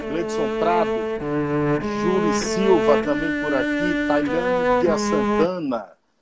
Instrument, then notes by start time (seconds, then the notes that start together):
cello
0.00 A3
1.20 D3
1.81 G#3
2.44 A3
3.04 D4
4.26 B3
4.85 G#3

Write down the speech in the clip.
Gledson Prado, Júlia Silva também por aqui, Tailândia Santana,